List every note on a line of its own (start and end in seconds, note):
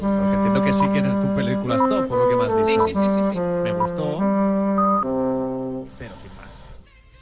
0.00 1.66 G3
1.66 2.08 C4
2.09 2.46 B3
2.46 2.87 A3
2.94 3.33 G3
3.33 4.16 F3
4.17 5.00 G3
5.00 5.83 C3